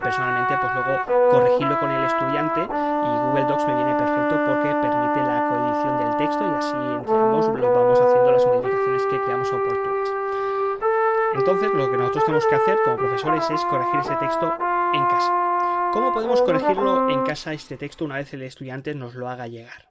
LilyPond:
\new Staff \with { instrumentName = "trombone" } { \time 4/4 \tempo 4 = 111 fis'2 b4 e'4~ | e'4 d'2.~ | d'1~ | d'4 a4 b2 |
g'1 | a'4 g'4. a'16 ais'16 a'4 | g'8 f'16 e'16 f'4 e'4 f'4~ | f'2 b8 c'16 d'16 c'4 | }